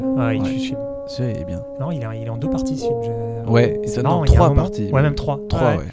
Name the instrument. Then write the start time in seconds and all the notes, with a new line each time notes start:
tuba
0.00 C4
0.68 C#4
2.43 C4
2.80 A#3
3.46 G#3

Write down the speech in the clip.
ouais, ouais, il tue ce film. celui-là, il est bien. Non, il est, il est en deux parties, ce film. Ouais, c'est non, trois parties. Ouais, même trois. Trois, Ouais.